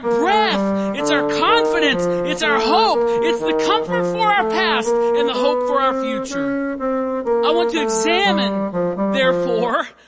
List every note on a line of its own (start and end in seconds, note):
0.02 0.27 A#3
0.27 0.49 A3
0.49 0.96 G3
0.96 1.44 D3
1.46 1.91 D#3
1.91 2.39 F3
2.40 2.88 A3
2.92 3.38 A#3
3.38 3.86 D#3
3.86 4.35 F3
4.36 4.83 A3
4.83 5.31 A#3
5.31 5.79 B3
5.79 6.27 C4
6.29 6.77 C#4
6.78 7.24 C4
7.24 7.73 A#3
7.74 8.22 A3
8.24 8.72 G3
8.72 8.96 F3
8.96 9.20 G3
9.21 9.69 F3